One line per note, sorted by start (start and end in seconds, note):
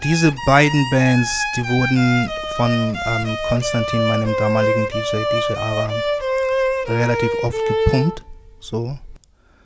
0.00 0.33 G#5
0.36 0.98 A#5
0.98 1.63 G#5
1.63 1.95 G5
1.96 2.27 F5
2.27 2.92 D#5
2.93 3.24 F5
3.24 3.57 D#5
3.61 4.25 D5
4.25 4.90 C5
4.90 5.54 D5
5.54 5.87 D#5
5.89 6.20 D5
6.20 6.84 C5
6.84 7.50 A#4
7.51 8.16 A4